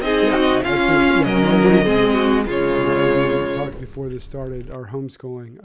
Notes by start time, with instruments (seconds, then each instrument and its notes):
0.00 cello C4, viola D#4, violin G#4 D#5
0.33 violin F#4
0.64 cello C#4, viola C#4, violin F4 F5
1.23 cello F#3, violin A#4 D#5
1.84 cello G#3, viola C4, violin G#4
2.13 violin F#4
2.45 cello C#3, viola G#3, violin F4 C#5